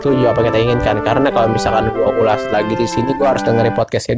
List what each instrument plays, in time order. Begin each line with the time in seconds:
0.00 bassoon D4, clarinet F4, oboe A4, flute D5
0.33 bassoon C4, clarinet E4
0.64 bassoon B3, clarinet D4, oboe G4
0.95 bassoon A3, oboe A4
1.27 bassoon G3, clarinet G4, oboe B4, flute G5
1.92 bassoon C4, oboe C5, flute E5
2.55 bassoon F3, clarinet F4, flute A5
2.87 clarinet E4
3.16 bassoon G3, clarinet D4, oboe B4, flute G5